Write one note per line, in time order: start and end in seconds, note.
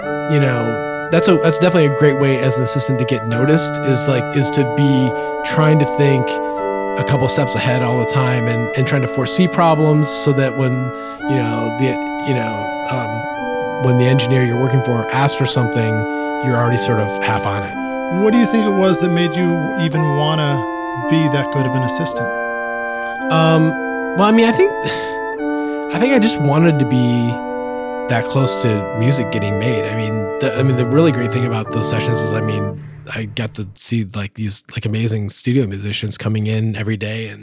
0.00 1.09 D3
0.00 4.38 A4
0.00 1.09 D5
0.00 1.10 F#5
1.09 3.27 A3
1.09 3.27 C#5
1.09 3.29 E5
3.27 4.38 D3
3.27 4.36 D5
3.27 6.55 F#5
4.37 4.92 D4
4.37 8.75 D4
4.37 5.46 A4
4.92 5.47 C#4
5.48 6.00 B3
5.48 7.62 B4
6.00 6.54 A3
6.55 7.64 G3
6.55 11.19 E5
7.62 11.19 A3
7.62 13.35 A4
8.77 11.20 C#4
11.19 12.25 D4
11.19 14.48 D4
11.19 13.35 F#5
12.25 13.34 C#4
13.35 14.46 B3
13.35 14.46 B4
13.35 15.53 G5
14.46 15.55 C#4
14.46 15.52 E4
14.46 16.66 A4
15.52 17.70 D4
15.52 16.62 F#5
15.58 16.65 D4
16.63 17.73 G3
16.63 17.73 B4
16.63 19.91 G5
17.73 18.27 C4
17.73 18.28 E4
17.73 21.01 C5
18.28 18.82 D4
18.28 18.83 F4
18.83 19.37 E4
18.83 19.35 G4
19.35 19.92 C4
19.35 19.90 E4
19.92 20.47 F4
19.92 23.17 F4
19.92 22.12 A5
20.47 21.00 E4
21.00 21.54 D4
21.00 23.19 D5
21.54 22.09 C4
22.11 23.19 A#3
22.11 24.29 G5
23.17 24.28 C4
23.17 25.35 E4
23.17 23.75 C5
23.75 24.26 A#4
24.26 25.36 C#4
24.26 27.26 A4
24.26 25.38 A5
25.36 27.27 D4
25.36 30.53 D4
25.36 28.37 F#5
27.26 28.37 B3
27.26 29.44 B4
28.37 28.92 G3
28.37 31.64 E5
28.92 29.47 E3
29.47 30.55 A3
29.47 31.10 A4
30.53 31.64 A2
30.53 31.62 C#4
31.10 31.64 G4
31.64 32.75 D3
31.64 32.77 A3
31.64 32.73 F#4
31.64 32.73 D5